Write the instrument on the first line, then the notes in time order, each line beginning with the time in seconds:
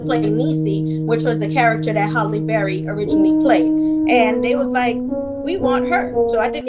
tuba
0.00 D#3
3.09 D#4
4.10 B3
5.08 C#4
5.60 B3
6.13 A#3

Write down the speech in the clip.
play Nisi, which was the character that Halle Berry originally played." And they was like, "We want her," so I didn't